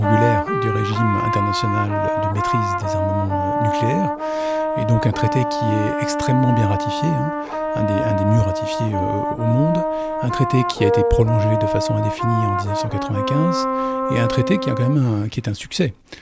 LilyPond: \new Staff \with { instrumentName = "trombone" } { \time 4/4 \tempo 4 = 128 d'4 g'4 f'2 | dis'4 f'4 dis'4 d'4~ | d'4 dis'2 d'4~ | d'1 |
dis'2. d'4 | dis'2 f'4 ais4 | dis'2 f'4 dis'8 cis'8 | c'1 | }